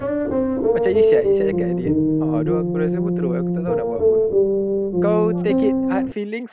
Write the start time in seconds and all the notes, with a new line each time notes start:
0.00 D4
0.30 C4
0.63 A#3
0.93 A3
1.23 G3
1.51 F3
1.85 D#3
2.44 F3
3.67 A#3
3.99 A3
4.31 G3
4.92 F3
5.47 C4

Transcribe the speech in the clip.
macam Isyad, Isyad cakap tadi. Ah, aduh aku rasa pun teruk. Aku tak tahu nak buat apa. Kau take it hard feelings